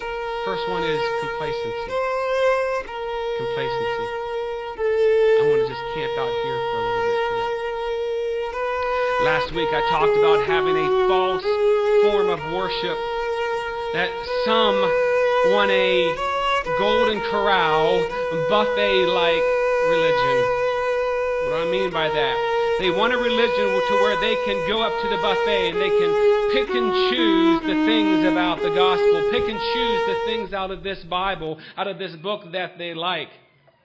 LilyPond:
\new Staff \with { instrumentName = "violin" } { \time 4/4 \tempo 4 = 63 ais'2 c''4 ais'4~ | ais'4 a'4 ais'2~ | ais'4 b'4 ais'8 gis'8 fis'4 | gis'4 ais'2 b'4~ |
b'4 cis''8 b'8 ais'4 b'4~ | b'2. ais'4 | b'2 ais'4 gis'4 | fis'8 e'8 dis'4 gis'4 ais'4 | }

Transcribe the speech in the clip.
First one is complacency. Complacency. I want to just camp out here for a little bit today. Last week I talked about having a false form of worship that some want a golden corral, buffet like religion. What do I mean by that? They want a religion to where they can go up to the buffet and they can pick and choose the things about the gospel, pick and choose the things out of this Bible, out of this book that they like.